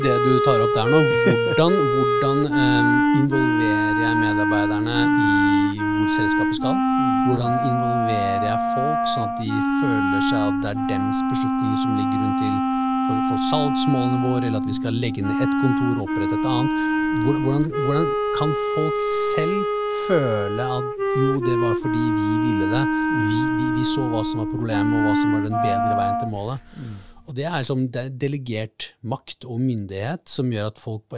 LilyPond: \new Staff \with { instrumentName = "clarinet" } { \time 4/4 \tempo 4 = 73 gis'4 ais'4 gis'4 d'4 | dis'2 d'4 dis'4 | c'4 ais2~ ais8 cis'8~ | cis'4 c'2.~ |
c'2~ c'8 cis'4 dis'8~ | dis'4. gis'2~ gis'8~ | gis'4. g'8 f'8 dis'4.~ | dis'2 d'4 ais4 | }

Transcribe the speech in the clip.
det du tar opp der nå. Hvordan, hvordan um, involverer jeg medarbeiderne i hvor selskapet skal? Hvordan involverer jeg folk sånn at de føler seg at det er dems beslutninger som ligger rundt til for, for salgsmålene våre, eller at vi skal legge ned et kontor og opprette et annet? Hvordan, hvordan kan folk selv føle at jo, det var fordi vi ville det. Vi, vi, vi så hva som var problemet, og hva som var den bedre veien til målet. Og det er, som, det er delegert makt og myndighet som gjør at folk på